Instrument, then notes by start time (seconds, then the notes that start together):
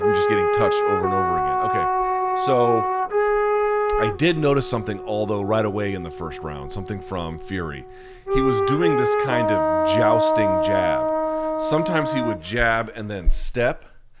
trombone
0.00 G#4
1.02 F#4
3.10 G#4
4.13 F#4
8.27 G4
8.79 G#4
9.29 D#4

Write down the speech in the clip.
From just getting touched over and over again. Okay, so I did notice something, although right away in the first round, something from Fury. He was doing this kind of jousting jab. Sometimes he would jab and then step